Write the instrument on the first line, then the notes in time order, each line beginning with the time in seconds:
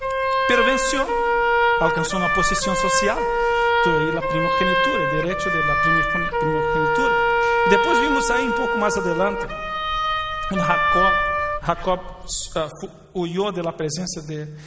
oboe
0.00 C5
1.06 A#4
2.09 D5
2.61 C5
3.15 A#4
4.21 C5
5.28 D5
6.32 A#4
9.48 D#5
10.54 D5